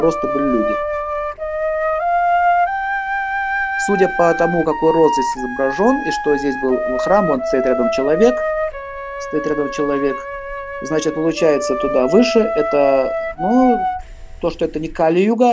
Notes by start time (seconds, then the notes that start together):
0.00 D5
1.38 D#5
1.99 F5
2.65 G5
4.68 A#5
5.35 G#5
6.69 D#5
7.37 E5
8.03 D#5
8.72 C#5
11.35 D5
12.01 E5
13.35 F#5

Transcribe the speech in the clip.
роста были люди. Судя по тому, какой рост здесь изображен, и что здесь был храм, он стоит рядом человек, стоит рядом человек, Значит, получается туда выше, это, ну, то, что это не Кали-юга,